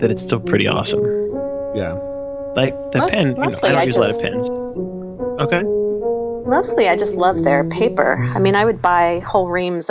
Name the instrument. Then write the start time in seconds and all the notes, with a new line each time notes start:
tuba
0.00 F#3
0.43 F3
0.67 F#3
0.86 G#3
1.32 C#4
3.67 B3
3.91 A#3
4.31 B3
4.75 F#3
5.19 B3
5.39 A#3
5.59 G#3
6.01 A#3
6.44 B3
6.67 A#3
6.88 G#3
7.10 F#3
7.31 E3
7.75 F#3
8.16 B2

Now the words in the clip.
that it's still pretty awesome. Yeah. Like the Most- pen, you know, I don't I use a lot of pens. Okay. Mostly, I just love their paper. I mean, I would buy whole reams